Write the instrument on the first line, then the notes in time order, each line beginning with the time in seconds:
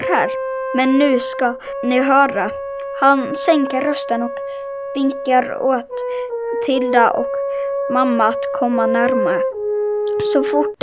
horn
0.00 C5
1.64 C#5
5.89 B4
6.29 A#4
6.71 B4
7.09 C#5
8.71 C5
9.52 G#4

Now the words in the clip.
här. Men nu ska ni höra. Han sänker rösten och vinkar åt Tilda och mamma att komma närmare. Så fort